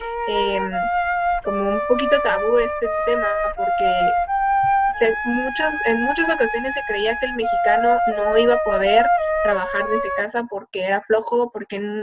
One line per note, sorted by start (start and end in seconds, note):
0.00 0.70 A#4
0.71 1.41 F5
1.43 2.82 D5
2.82 3.53 D#5
3.56 4.26 F5
4.26 4.92 G5
4.92 7.39 G#5
7.41 8.10 F5
8.10 8.81 D#5
8.84 9.17 F5
9.17 9.51 D#5
9.51 10.21 C#5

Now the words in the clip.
em, como un poquito tabú este tema, porque muchos, en muchas ocasiones se creía que el mexicano no iba a poder trabajar desde casa porque era flojo, porque